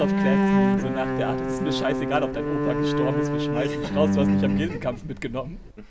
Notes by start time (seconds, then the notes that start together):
0.00 G3
0.80 C3
2.33 D3
3.89 G2